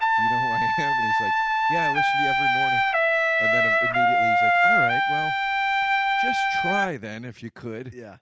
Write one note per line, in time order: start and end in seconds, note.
0.00 1.94 A5
1.94 2.93 G5
2.93 3.92 E5
3.93 4.89 F5
4.89 6.85 G5